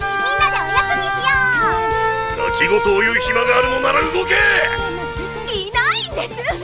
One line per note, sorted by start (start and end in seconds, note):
0.00 1.55 G4
1.60 2.37 A4
2.37 3.15 A#4
3.15 3.94 B4
3.94 5.52 A#4